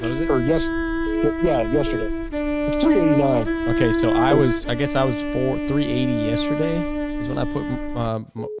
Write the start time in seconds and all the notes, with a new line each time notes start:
0.00 E4
2.31 D4
3.45 E4
4.64 D4